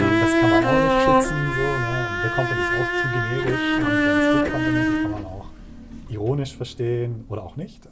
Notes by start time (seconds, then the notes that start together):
0.00 E4
0.63 C4
1.24 F4
3.50 D#4
3.81 D4
4.48 D#4